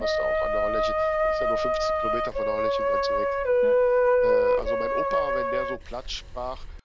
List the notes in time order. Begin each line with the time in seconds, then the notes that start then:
0.00 D#5
2.32 C#5
3.45 B4
4.64 C#5